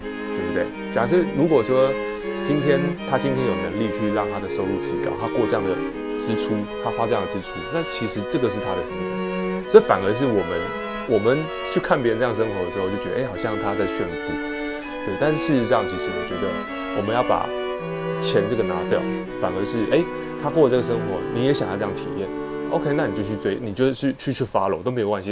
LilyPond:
<<
  \new Staff \with { instrumentName = "violin" } { \time 4/4 \tempo 4 = 81 gis'4 ais'4 c''4 cis''4 | dis''8 cis''8 c''4 ais'2 | gis'4 dis''4 fis''4 dis''4 | cis''4 dis''4 e''4 fis''8 e''8 |
dis''2 e''4 fis''4 | gis''4 fis''4 e''4 d''4 | cis''2 b'2 | g'2 fis'2 | }
  \new Staff \with { instrumentName = "violin" } { \time 4/4 dis'2 gis'2 | ais'4 gis'2 g'4 | dis'4 b'4 cis''4 b'4 | ais'4 b'2 cis''4 |
b'2 a'2 | b'8 cis''8 d''4. cis''4 b'8~ | b'4 ais'4 fis'2 | e'2 d'2 | }
  \new Staff \with { instrumentName = "viola" } { \time 4/4 c'4 dis'2 f'4 | dis'2 f'4 dis'8 cis'8 | b4 gis'4 fis'2~ | fis'2 gis'4 fis'4~ |
fis'2 e'4 d'4~ | d'8 e'8 fis'4 b8 cis'8 d'8 fis'8 | g'4 fis'8 e'8 dis'4 b4~ | b4 a2. | }
  \new Staff \with { instrumentName = "cello" } { \time 4/4 gis4 g4 gis4 g8 f8 | g4 gis4 cis4 dis4 | gis2 ais4 b4 | fis4 b4 ais8 gis8 ais4 |
b2 cis'4 d'4 | b4. a8 gis8 ais8 b4 | e4 fis4 b,4 dis4 | e8 d8 cis4 d2 | }
>>